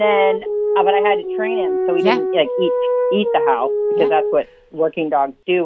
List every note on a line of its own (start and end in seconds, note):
0.00 0.40 A4
0.42 1.22 G#4
1.22 2.42 F#4
2.42 3.21 B4
3.21 3.59 A#4
3.59 4.39 G#4